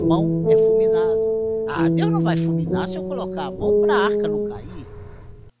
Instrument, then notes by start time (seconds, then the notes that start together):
tuba
0.00 E3
0.43 A3
1.75 E3
2.69 F#3
3.60 G#3